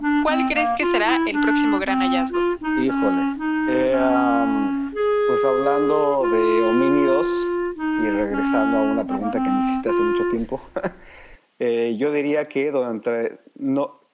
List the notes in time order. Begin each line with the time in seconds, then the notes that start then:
0.00 D4
0.26 C4
0.52 A#3
0.79 F4
1.03 E4
1.30 D4
1.82 C4
2.30 F4
2.61 D#4
2.84 C#4
3.36 D#4
3.89 C#4
4.92 G#4
6.20 F4
7.75 D#4
8.29 C#4
9.05 C4
9.19 A#3
9.32 C4
9.84 F4